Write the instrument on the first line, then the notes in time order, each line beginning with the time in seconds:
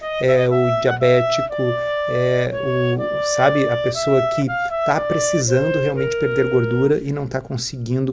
clarinet
0.00 D#5
0.26 E5
0.35 D#5
0.49 E5
0.86 F#5
0.99 E5
1.49 D5
2.50 C#5
2.97 D5
3.94 E5
4.47 F5
4.70 E5
4.93 D5
5.47 C5
5.95 A#4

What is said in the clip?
é o diabético, é o, sabe, a pessoa que está precisando realmente perder gordura e não está conseguindo